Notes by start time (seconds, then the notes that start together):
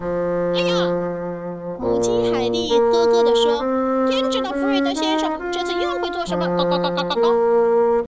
0.00 F3
1.80 A#2
2.68 A#3
3.58 C4
4.48 C#4
4.95 D#4
5.39 F4
6.27 F3
7.14 A#3